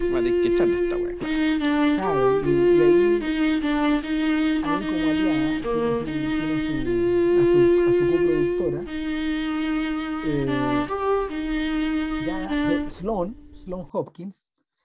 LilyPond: \new Staff \with { instrumentName = "viola" } { \time 4/4 \tempo 4 = 149 f'2. dis'4 | d'4 g'4 f'2 | dis'4 d'4 dis'4. d'8 | dis'2 ais4 dis'4~ |
dis'4 f'2.~ | f'2 dis'2~ | dis'2 d'4 g'4 | dis'2. d'4 | }